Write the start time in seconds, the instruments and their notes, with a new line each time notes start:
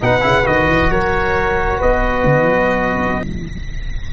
0.01 tuba B2, trombone D#4, horn B4, trumpet F#5
0.21 tuba C#3, trombone E4
0.44 tuba D#3, trombone F#4, trumpet D#5
0.67 tuba E3
0.89 tuba F#3, horn A#4, trumpet C#5
1.77 tuba B3, horn B4, trumpet D#5